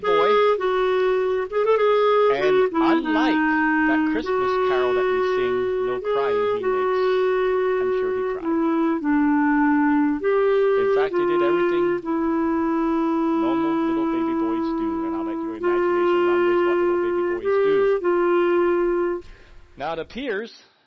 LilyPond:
\new Staff \with { instrumentName = "clarinet" } { \time 4/4 \tempo 4 = 100 gis'4 fis'4. gis'16 a'16 gis'4 | fis'8 e'8 dis'2 fis'4~ | fis'2 gis'4 fis'4~ | fis'2 e'4 d'4~ |
d'4 g'4. f'4. | e'1~ | e'2 f'2~ | f'4 g'4 f'2 | }